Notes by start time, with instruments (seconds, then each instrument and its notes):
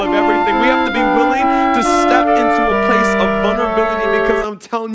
0.00 bassoon D4, clarinet F4, oboe F5, flute A5
0.46 bassoon C4, clarinet E4
0.91 bassoon B3, clarinet D4, flute G5
1.35 bassoon C#4, clarinet E4, oboe E5
1.81 bassoon D4, clarinet F4, flute F5
2.23 clarinet A4, oboe D5
2.67 bassoon G3, clarinet A#4, flute E5
3.56 bassoon A3, clarinet A4, oboe C#5
4.02 clarinet G4